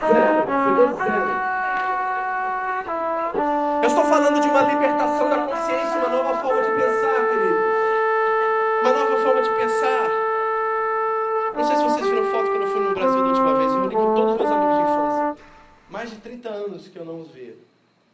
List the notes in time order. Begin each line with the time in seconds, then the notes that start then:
0.01 D#4
0.47 C#4
0.98 F#4
2.86 E4
3.36 D4
5.50 E4
6.49 A4
11.53 D4
12.00 G4
12.99 C4
13.91 A3
14.40 D4